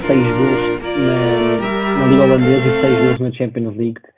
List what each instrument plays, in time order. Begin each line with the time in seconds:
0.00 cello A#2, viola D4, violin F4 A#4
0.80 cello A#3, viola F4, violin A#4 D5
1.20 cello A3
1.58 cello G3, viola G4, violin E5
2.38 cello A3, viola C4, violin A4 F5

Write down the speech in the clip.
6 gols na, na Liga Holandesa e 6 gols na Champions League.